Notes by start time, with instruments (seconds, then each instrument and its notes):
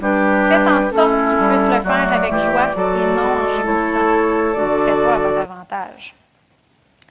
0.00 bassoon G3, clarinet D4, oboe G4, flute B4
0.90 bassoon A3, clarinet C#4, oboe E4, flute A4
1.38 bassoon G3
1.83 bassoon F#3, clarinet A3, oboe F#4, flute D5
2.29 bassoon E3, oboe G4
2.73 bassoon F#3, clarinet F#4, oboe A4
3.19 bassoon G#3
3.62 bassoon A3, clarinet E4, flute C#5
4.53 bassoon D3, clarinet F#4, flute D5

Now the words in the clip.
Faites en sorte qu'ils puissent le faire avec joie et non en gémissant, ce qui ne serait pas à votre avantage.